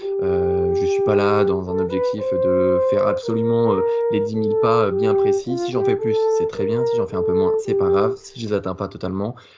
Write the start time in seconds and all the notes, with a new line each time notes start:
0.00 G4
1.66 A4
1.89 B4
2.18 C5
3.23 A#4
4.33 A4
4.87 G4
5.46 F4
5.71 G4
5.98 A4
6.55 A#4
7.11 A4
7.64 G4